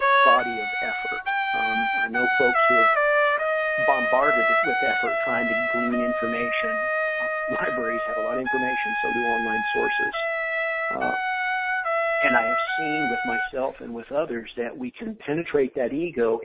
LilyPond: \new Staff \with { instrumentName = "trumpet" } { \time 4/4 \tempo 4 = 142 cis''4 fis''2 g''4~ | g''4 fis''4 e''4 d''4 | dis''2 e''4 fis''4 | e''2 dis''2~ |
dis''1 | gis''1 | e''2 fis''2 | e''2 fis''2 | }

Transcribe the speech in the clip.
body of effort. Um, I know folks who have bombarded it with effort trying to glean information. Libraries have a lot of information, so do online sources. Uh, and I have seen with myself and with others that we can penetrate that ego